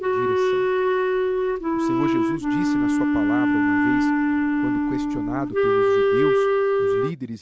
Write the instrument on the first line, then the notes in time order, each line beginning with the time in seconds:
clarinet
0.00 F#4
1.60 E4
2.39 D4
5.52 G4